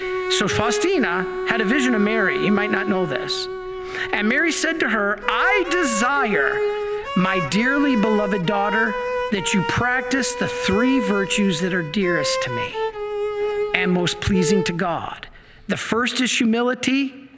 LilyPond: \new Staff \with { instrumentName = "violin" } { \time 4/4 \tempo 4 = 130 fis'4 gis'4 fis'2~ | fis'1~ | fis'2.~ fis'16 b'8.~ | b'16 cis''4 gis'2 cis''8.~ |
cis''16 b'2 ais'4 b'8.~ | b'16 ais'4 b'2~ b'8.~ | b'2 c''4 b'8 a'8 | gis'2. a'4 | }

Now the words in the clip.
So Faustina had a vision of Mary. You might not know this. And Mary said to her, I desire my dearly beloved daughter, that you practice the three virtues that are dearest to me and most pleasing to God. The first is humility,